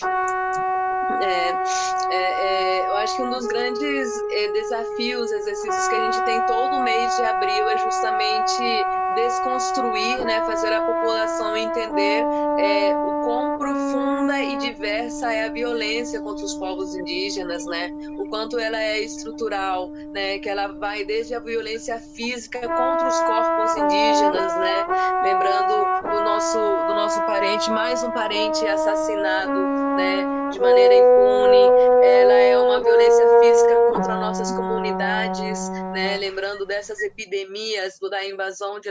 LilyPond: \new Staff \with { instrumentName = "trombone" } { \time 4/4 \tempo 4 = 53 fis'2. gis'4~ | gis'4 fis'2.~ | fis'4 e'4. d'4. | cis'4 d'2.~ |
d'1 | e'4 d'8 e'8 fis'4 e'4~ | e'4 dis'4 cis'4 b4~ | b4 ais4 fis2 | }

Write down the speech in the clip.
É, é, é, eu acho que um dos grandes é, desafios, exercícios que a gente tem todo mês de abril é justamente desconstruir, né, fazer a população entender é, o quão profunda e diversa é a violência contra os povos indígenas, né, o quanto ela é estrutural, né, que ela vai desde a violência física contra os corpos indígenas, né, lembrando do nosso do nosso parente, mais um parente assassinado, né, de maneira impune, ela é uma violência física contra nossas comunidades, né, lembrando dessas epidemias da invasão de